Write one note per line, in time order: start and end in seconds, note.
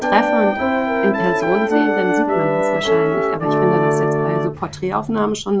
0.00 0.57 B3
0.00 0.56 D4
0.00 0.58 D5
0.00 1.13 G5
0.56 1.16 C4
0.56 1.70 E4
0.56 0.87 C5
0.87 1.15 A#4
1.13 1.70 C#4
1.13 2.28 A4
1.13 1.41 A5
1.41 1.69 G5
1.70 2.26 D4
1.70 2.83 D4
1.70 2.26 F#5
2.26 2.82 G3
2.26 2.83 B4
2.26 3.39 E5
2.83 3.40 A3
2.83 3.41 C#4
2.83 3.11 A4
3.11 3.39 G4
3.39 4.53 D3
3.39 4.54 A3
3.39 4.56 F#4
3.39 4.53 D5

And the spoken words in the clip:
treffe und in Person sehe, dann sieht man das wahrscheinlich. Aber ich finde das jetzt bei so Porträtaufnahmen schon